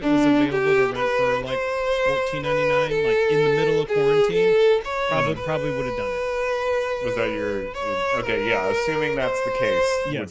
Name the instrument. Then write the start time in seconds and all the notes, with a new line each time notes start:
violin
0.02 D4
0.51 G4
0.94 B4
1.46 C5
2.42 B4
2.89 A4
3.88 G#4
4.32 A4
4.84 C#5
5.36 B4
7.74 C#5
8.22 A#4
9.20 C5